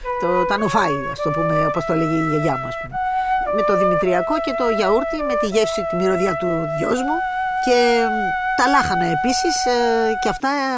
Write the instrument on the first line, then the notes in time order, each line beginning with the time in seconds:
flute
0.03 B4
0.57 C#5
1.17 D5
1.73 E5
2.91 F#5
3.46 D5
4.04 E5
5.18 D5
5.50 E5
6.94 F#5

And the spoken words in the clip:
Το, τα νοφάει, ας το πούμε, όπως το έλεγε η γιαγιά μου, ας πούμε. Με το δημητριακό και το γιαούρτι, με τη γεύση, τη μυρωδιά του γιος μου και μ, τα λάχανα επίσης ε, και αυτά